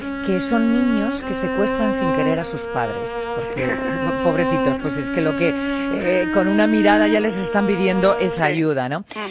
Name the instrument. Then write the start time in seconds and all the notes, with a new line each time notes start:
cello
0.00 C#4
1.21 C4
2.37 A#3
3.59 C4
4.79 C#4
6.02 D#4
7.17 A#3